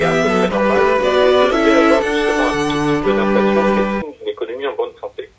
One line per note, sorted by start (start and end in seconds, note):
0.00 0.24 E3
0.00 0.49 B3
0.00 0.26 G4
0.00 0.49 E5
0.25 0.50 F#3
0.25 0.49 A4
0.49 0.75 G3
0.49 0.98 G4
0.49 1.49 B4
0.49 1.01 B4
0.77 1.01 A3
0.98 1.50 B3
0.98 1.48 F#4
0.98 1.51 D5
1.49 2.00 C#4
1.49 1.98 E4
1.49 3.00 A4
1.49 2.00 E5
1.98 4.00 D4
1.98 2.52 D4
1.98 3.01 F#5
2.53 3.03 D3
3.02 4.02 G3
3.02 4.02 G4
3.02 4.02 B4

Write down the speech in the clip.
est à peu près normale, où vous devez avoir justement un tout petit peu d'inflation. C'est le signe d'une économie en bonne santé.